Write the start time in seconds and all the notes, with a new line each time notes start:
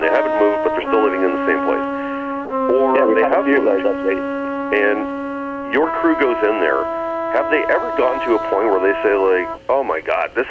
0.01 D#4
0.83 C#4
2.49 C4
3.32 C#4
5.84 E4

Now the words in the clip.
They haven't moved, but they're still living in the same place, or yeah, they have those, actually. and your crew goes in there. Have they ever gotten to a point where they say like, "Oh my God, this